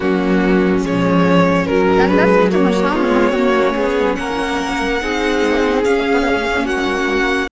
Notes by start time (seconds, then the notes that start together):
0.00 F#3 A#3 C#4 F#4
0.81 F3 G#3 C#5
1.66 F#3 A#4
2.07 G#3 B4
2.50 A#3 F#4 C#5
2.92 G#3 B3 F4
3.31 A#3 C#4 F#4
3.75 B3 G#4
4.15 A#3 A#4 F#5
5.01 C4 D#4 G#4
5.84 C#4 F5
6.65 A#3 F#4 F#5